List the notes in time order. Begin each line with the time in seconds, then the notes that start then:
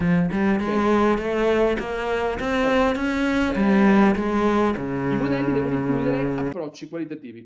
0.00 F3
0.31 G3
0.59 G#3
1.17 A3
1.79 A#3
2.39 C4
2.95 C#4
3.55 G3
4.15 G#3
4.77 C#3